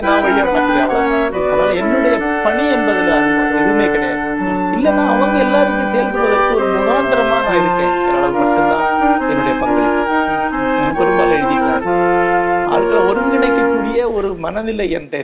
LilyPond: <<
  \new Staff \with { instrumentName = "flute" } { \time 4/4 \tempo 4 = 137 g''4 fis''8 g''8 fis''8 e''8 d''4 | e''4 fis''2.~ | fis''2 a''4 g''4~ | g''2. dis''8 d''8 |
e''4 a''2 f''4 | g''4 gis''2 g''4 | gis''4 g''2 f''4~ | f''4 cis''4 ais'2 | }
  \new Staff \with { instrumentName = "oboe" } { \time 4/4 b'8 ais'8 b'4 cis''4 b'4 | a'1~ | a'2. b'4~ | b'2 d''4 c''4~ |
c''2. ais'4~ | ais'4 c''4 ais'2 | c''4 cis''4 c''8 ais'8 a'4~ | a'4 ais'4 f'2 | }
  \new Staff \with { instrumentName = "clarinet" } { \time 4/4 e'8 cis'8 d'4 cis'4 fis'4 | e'4 d'2.~ | d'1~ | d'2 g'2~ |
g'4 f'2. | dis'2 f'4 dis'4~ | dis'4 f'4 e'4 f'4~ | f'2 cis'2 | }
  \new Staff \with { instrumentName = "bassoon" } { \time 4/4 e'4 b4 ais4 b4 | cis'4 d'2. | d2 fis4 g4~ | g2 b4 c'4 |
c4 f4 f'4 d'4 | dis'8 d'8 c'4 d'4 dis'4 | c'4 ais4 c'4 f4~ | f4 ais2. | }
>>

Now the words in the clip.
நான் வழியாக நடக்குது அவ்வளோதான் அதனால என்னுடைய பணி என்பதில் அன்பு எதுவுமே கிடையாது. இல்லைன்னா அவங்க எல்லாருக்கும் செயல்படுவதற்கு ஒரு முகாந்திரமா நான் இருக்கேங்கிற அளவு மட்டும்தான் என்னுடைய பங்களிப்பு இருக்கு. நான் பெரும்பாலும் எழுதிட்டு தான் இருக்கேன். ஆட்களை ஒருங்கிணைக்கக்கூடிய ஒரு மனநிலை என்கிட்ட